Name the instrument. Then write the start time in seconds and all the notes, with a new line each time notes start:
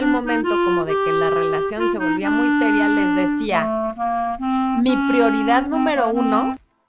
clarinet
0.00 D4
0.24 D#4
0.42 F4
0.86 G4
1.76 F4
1.96 D#4
2.21 D4
3.49 A3
3.96 A#3
4.38 C4
4.85 C#4
5.69 C4
5.93 A#3
6.12 C4